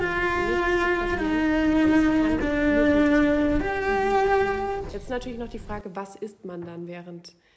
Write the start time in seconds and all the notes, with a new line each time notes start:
0.00 F4
1.18 D#4
2.41 D4
3.60 G4